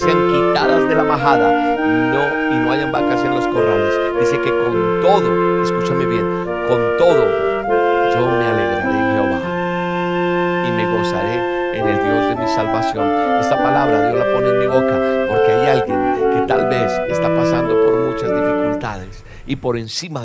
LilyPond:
<<
  \new Staff \with { instrumentName = "flute" } { \time 4/4 \tempo 4 = 102 c''8 d''8 dis''4 f''4 g''4~ | g''4 f''4 dis''4 cis''4 | c''2. d''4 | e''4 f''4 g''2 |
a''1 | g''4 a''8 g''8 f''4 g''8 f''8 | d''4 e''4 fis''4 g''8 fis''8 | e''4 d''4 cis''4 d''4 | }
  \new Staff \with { instrumentName = "clarinet" } { \time 4/4 a'4 g'8 a'8 ais'2~ | ais'2 c''4 ais'4 | a'2. ais'4~ | ais'4 c''4 d''4 c''4~ |
c''1~ | c''8 d''8 e''4 d''2 | c''8 b'8 c''2 fis'4 | b'2 a'2 | }
  \new Staff \with { instrumentName = "clarinet" } { \time 4/4 f'4 dis'4 d'4 dis'4~ | dis'4 f'2.~ | f'1 | g'4 f'2 e'4 |
f'1 | g'4 e'4 a'4 d'4 | g'2 a'4 d'8 cis'8 | b4 e'2 d'4 | }
  \new Staff \with { instrumentName = "tuba" } { \time 4/4 f4 c'4 ais4 dis'4~ | dis'4 d'4 a4 ais4 | f2. ais4 | a8 g8 a4 ais4 c'4 |
f2. f'4 | e'8 d'8 cis'4 d'8 c'8 b8 a8 | g4 c'4 a4 b8 a8 | g8 fis8 e4 a4 fis4 | }
>>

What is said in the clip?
sean quitadas de la majada, no y no hayan vacas en los corrales, dice que con todo escúchame bien, con todo yo me alegraré en Jehová y me gozaré en el Dios de mi salvación. Esta palabra Dios la pone en mi boca porque hay alguien que tal vez está pasando por muchas dificultades y por encima